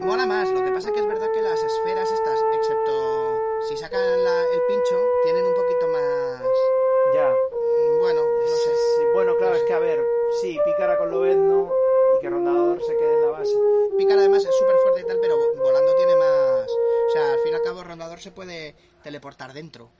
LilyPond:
\new Staff \with { instrumentName = "horn" } { \time 4/4 \tempo 4 = 108 fis'4. gis'8 a'2~ | a'2. b'4~ | b'2.~ b'8 c''8~ | c''4. ais'2~ ais'8~ |
ais'2. d''4 | g'4 c''4 f'4 ais'4 | gis'4 g'4 c''4 ais'4 | c''2 ais'2 | }